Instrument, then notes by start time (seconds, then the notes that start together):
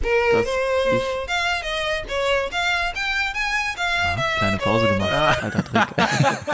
violin
0.03 A#4
0.45 C5
1.27 F5
1.62 D#5
2.08 C#5
2.51 F5
2.95 G5
3.34 G#5
3.77 F5
4.16 E5
4.59 C#5
4.99 D#5